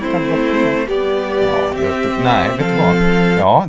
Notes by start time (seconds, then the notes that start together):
0.00 A3 C4 E4 C5
0.87 G3 B3 G4 D5
1.72 C4 E5
2.58 F3 A4 F5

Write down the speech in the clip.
kan ta ett blått piller. Ja, jag vet. Nej, vet du vad? Ja,